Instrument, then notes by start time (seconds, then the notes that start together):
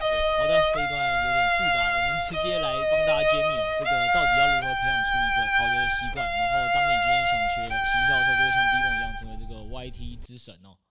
violin
0.00 D#5
0.76 F5
2.33 D#5
3.84 F5
4.61 G5
6.16 F5
7.69 G5